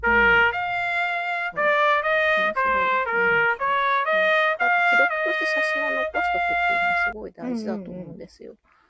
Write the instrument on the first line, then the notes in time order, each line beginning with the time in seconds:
trumpet
0.02 A#4
0.52 F5
1.56 D5
2.02 D#5
2.55 C5
3.06 A#4
3.59 C#5
4.05 D#5
4.59 F5
5.09 D#5
6.13 F5